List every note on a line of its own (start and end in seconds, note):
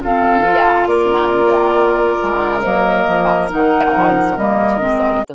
0.00 0.44 C4
0.00 0.86 F4
0.00 0.88 A4
0.00 0.87 F5
0.44 2.61 F4
0.86 2.16 A#3
0.86 5.23 A#4
0.86 2.61 D5
2.23 2.65 G#3
2.62 3.07 F#3
2.62 3.49 A#3
2.62 3.49 D#5
3.07 3.51 F3
3.49 3.95 D#3
3.49 4.36 D#4
3.49 4.37 F#5
3.95 4.37 F3
4.37 4.80 G3
4.37 4.80 A#3
4.37 5.24 D#5
4.80 5.24 G#3
4.80 5.23 C4